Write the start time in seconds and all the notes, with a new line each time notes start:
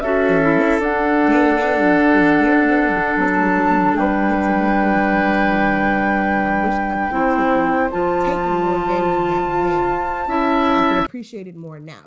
0.00 C#4 F#4 A4 E5
0.41 E4
0.79 D4 F#5
3.16 F#3 A5
3.95 G3 B4 G5
7.10 C4 E4 C5
7.90 F3 F4 A5
9.47 F4
10.26 C#4 E4 E5